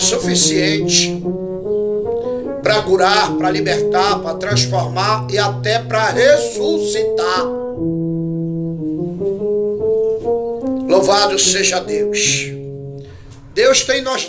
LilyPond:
\new Staff \with { instrumentName = "tuba" } { \time 4/4 \tempo 4 = 147 fis8 f8 dis4 f4 fis4 | gis4 ais8 b8 cis'8 cis8 fis4 | dis4 gis4 fis4 b,4~ | b,2. b8 ais8 |
gis4 a4 b4 e4~ | e4. dis8 f8 g8 gis4 | a4 ais4 c'4 cis'4 | fis4 gis4 cis2 | }